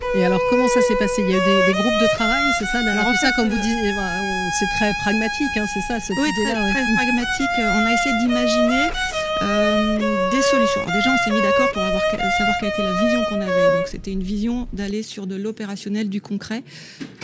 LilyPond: \new Staff \with { instrumentName = "violin" } { \time 4/4 \tempo 4 = 138 b'2. cis''4 | dis''4 f''4 fis''2 | gis''1~ | gis''2 ais''4 gis''4~ |
gis''8 fis''8 f''2 dis''4 | f''8 fis''8 dis''2 cis''4~ | cis''4 f''4 cis''4 dis''4 | f''4 dis''2 cis''4 | }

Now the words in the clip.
Et alors, comment ça s'est passé? Il y a eu des, groupes de travail, c'est ça? Alors, tout ça, comme vous euh, dites, c'est très pragmatique, hein, c'est ça cette Oui, très, très, pragmatique. On a essayé d'imaginer euh, des solutions. Alors déjà, on s'est mis d'accord pour avoir, savoir quelle était la vision qu'on avait. Donc, c'était une vision d'aller sur de l'opérationnel, du concret,